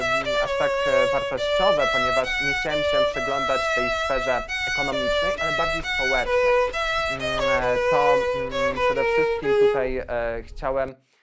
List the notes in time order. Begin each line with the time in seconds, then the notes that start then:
0.00 E5
0.25 D5
0.46 C#5
1.37 D5
1.79 E5
2.23 F#5
2.69 D5
3.13 E5
4.48 F#5
4.92 D5
5.37 E5
5.84 F#5
6.25 B4
6.73 E5
7.20 D#5
7.39 C#5
7.60 B4
8.51 C#5
8.76 B4
8.95 A#4
9.42 G#4